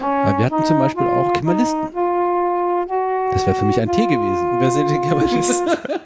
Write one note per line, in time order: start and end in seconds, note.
0.00 0.47 C#4
0.48 0.93 D#4
0.93 1.40 F4
1.42 1.89 D#4
1.91 2.86 F4
2.86 3.81 F#4
3.82 5.68 F4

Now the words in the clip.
Äh, wir hatten zum Beispiel auch Kemalisten. Das wäre für mich ein T gewesen. Wer sind die Kemalisten?